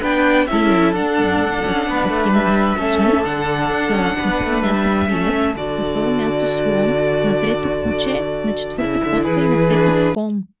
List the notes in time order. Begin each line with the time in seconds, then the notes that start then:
0.00 B3 D4 B4 G5
0.46 C#4 E4 A4 E5
0.92 D4 F#5
1.65 C#4
1.86 B3 B4
2.09 A3
2.27 G3 E5
2.77 A3 C#4 A4
3.24 D3 D4 F#5
3.70 D4
3.91 C#4
4.18 B3 B4
4.42 A3
4.62 G3 E5
5.08 A3 C#4 A4
5.54 D3 F#4 D5
8.77 C#3 E4 E5
9.04 D3
9.23 E3 G#4 B4
9.69 D4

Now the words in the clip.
силен а, активен слух са на първо място прилеп, на второ място слон, на трето куче, на четвърто котка и на пето кон.